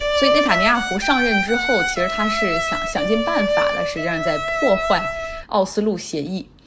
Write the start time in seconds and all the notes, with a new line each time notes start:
0.00 D5
0.49 E5
0.74 F#5
1.00 G5
1.47 F#5
1.95 E5
2.96 D5
3.96 E5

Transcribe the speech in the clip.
所以内塔尼亚胡上任之后，其实他是想想尽办法的，实际上在破坏奥斯陆协议。